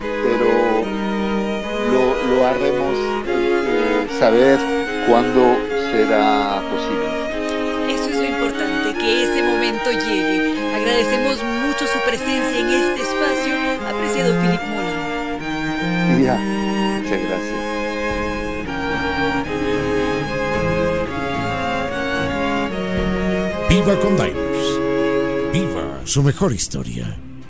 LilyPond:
<<
  \new Staff \with { instrumentName = "violin" } { \time 4/4 \tempo 4 = 74 b'4 dis''2. | f''4 fis''2 f''4 | dis''2 f''8 fis''8 gis''4 | g''4 gis''4 g''4 gis''4 |
g''4 f''2 g''4 | ais''4 gis''2 g''4 | gis''2 f''4 fis''8 f''8 | dis''2 cis''2 | }
  \new Staff \with { instrumentName = "violin" } { \time 4/4 gis'4 ais'4 b'4. ais'8 | gis'4 ais'4 gis'2 | ais'4 gis'2 ais'4~ | ais'4 c''4 cis''4 c''4~ |
c''2 ais'2~ | ais'4 c''2 ais'4 | gis'4 c''4 cis''2~ | cis''4 c''4 gis'2 | }
  \new Staff \with { instrumentName = "viola" } { \time 4/4 dis'2 gis'4 fis'4 | f'8 dis'8 cis'4 dis'4 cis'4 | ais4 dis'4 cis'8 dis'8 f'4 | dis'2 ais'4 dis'8 f'8 |
g'8 dis'8 gis'4 d'4 dis'4~ | dis'2. cis'4 | dis'4 gis'2 cis'4 | ais'4 gis'8 fis'8 e'2 | }
  \new Staff \with { instrumentName = "cello" } { \time 4/4 gis4 g4 gis8 ais8 b8 gis8 | cis'8 b8 ais4 c'4 cis'4~ | cis'4 c'4 cis'4 d'4 | dis'4 gis4 ais4 c'8 d'8 |
dis'8 c'8 gis8 f8 ais4 dis8 f8 | g4 gis2 ais4 | c'4 gis4 cis'8 c'8 ais8 gis8 | fis4 gis4 cis2 | }
>>